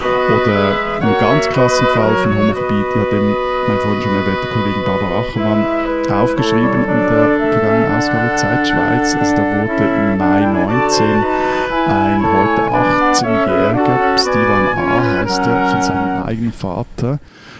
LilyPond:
<<
  \new Staff \with { instrumentName = "flute" } { \time 4/4 \tempo 4 = 118 dis''4 e''4 fis''8 e''8 dis''4 | cis''4 dis''2.~ | dis''2~ dis''8 e''4 b'8~ | b'8 cis''4 d''4 e''4 fis''8~ |
fis''2. e''4 | fis''8 g''16 gis''16 a''2 gis''4 | a''8 gis''4 fis''8 e''4 fis''4 | gis''2 fis''2 | }
  \new Staff \with { instrumentName = "oboe" } { \time 4/4 b'2 cis''4 b'4 | ais'8 cis''8 b'2.~ | b'1~ | b'8 a'2.~ a'8~ |
a'1~ | a'4 d''8 c''8 b'2 | cis''4 d''4 cis''8 b'8 a'4 | d''4 cis''8 b'8 ais'2 | }
  \new Staff \with { instrumentName = "clarinet" } { \time 4/4 fis'4 gis'4 fis'2~ | fis'1~ | fis'2~ fis'8 e'4.~ | e'4. d'4. cis'8 d'8~ |
d'2. e'4 | d'8 e'8 fis'2 e'4~ | e'4 d'4 a'8 gis'8 fis'4~ | fis'4 f'4 cis'2 | }
  \new Staff \with { instrumentName = "bassoon" } { \time 4/4 b4 gis4 ais4 b4 | fis4 b2.~ | b2~ b8 gis4.~ | gis8 a8 g8 fis8 d8 a4 d8~ |
d2 d'4 cis'4 | d'4 d4 dis'4 e'4 | a4 b4 cis'4 d'8 cis'8 | b4 cis'4 fis2 | }
>>